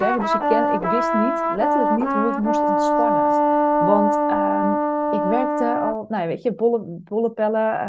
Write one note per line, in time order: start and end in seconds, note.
0.00 0.18 F#4
0.21 0.40 E4
0.40 0.81 D4
0.83 1.59 E4
1.59 1.99 D4
2.03 2.43 C#4
2.43 5.95 D4